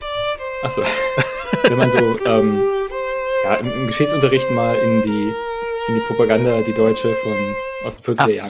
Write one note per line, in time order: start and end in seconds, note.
0.01 0.37 D5
0.38 1.44 C5
1.44 2.17 B4
2.19 2.90 G4
2.90 3.62 C5
3.63 4.34 D5
4.34 5.06 C5
5.06 6.47 A#4
6.47 7.92 C5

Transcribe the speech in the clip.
Achso. wenn man so, ähm, ja, im, im, Geschichtsunterricht mal in die, in die Propaganda, die deutsche von aus den 40er Jahren.